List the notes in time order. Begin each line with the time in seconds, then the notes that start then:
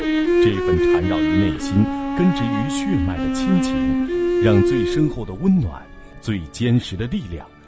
0.00 D#4
0.25 F4
0.53 F#4
0.77 F4
1.01 D#4
1.59 C#4
3.15 C4
4.08 F4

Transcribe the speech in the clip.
这份缠绕于内心、根植于血脉的亲情，让最深厚的温暖、最坚实的力量